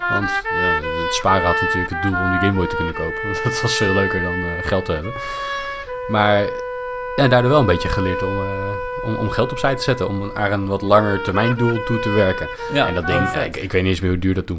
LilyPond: \new Staff \with { instrumentName = "oboe" } { \time 4/4 \tempo 4 = 143 f'8 g'8 a'4 b'4 a'4~ | a'8 g'8 f'4 ais'4 a'4~ | a'1 | cis''2 b'2~ |
b'1~ | b'1~ | b'2 ais'4 b'8 ais'8 | b'2 ais'4 fis'4 | }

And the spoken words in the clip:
Want ja, het sparen had natuurlijk het doel om die Game Boy te kunnen kopen. Want dat was veel leuker dan geld te hebben. Maar ja, daardoor wel een beetje geleerd om, eh, om, om geld opzij te zetten. Om naar een wat langer termijn doel toe te werken. Ja, en dat ding, oh, ik, ik weet niet eens meer hoe duur dat toen